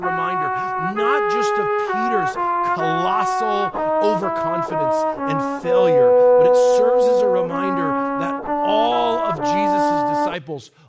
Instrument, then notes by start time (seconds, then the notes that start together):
trombone
0.02 F#4
0.95 G#4
1.87 F#4
2.35 F4
2.78 F#4
3.77 D#4
4.21 E4
4.69 D#4
5.16 C#4
5.62 B3
7.49 C#4
8.46 D4
8.91 E4
9.37 D4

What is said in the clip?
reminder not just of Peter's colossal overconfidence and failure, but it serves as a reminder that all of Jesus' disciples